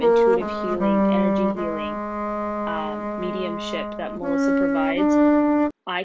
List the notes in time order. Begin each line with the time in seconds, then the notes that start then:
0.00 A#3
0.39 G#3
0.78 G3
1.55 G#3
4.20 C#4
4.95 D4